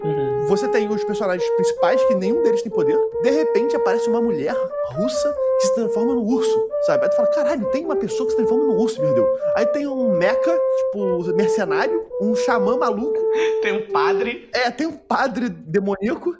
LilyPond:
\new Staff \with { instrumentName = "horn" } { \time 4/4 \tempo 4 = 134 gis'2. ais'4 | c''4 ais'4 a'4 ais'4~ | ais'2 c''8 d''8 dis''8 d''8 | c''4 ais'4 a'4 d''4~ |
d''4 c''8 g'8 a'2 | c''4 d''4 c''2~ | c''8 b'8 a'4 g'8 a'8 b'4~ | b'4 a'2 g'4 | }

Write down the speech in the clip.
Uhum. Você tem os personagens principais, que nenhum deles tem poder. De repente aparece uma mulher russa que se transforma no urso, sabe? Aí tu fala, caralho, tem uma pessoa que se transforma no urso, meu Deus. Aí tem um mecha, tipo, mercenário, um xamã maluco. Tem um padre. É, tem um padre demoníaco.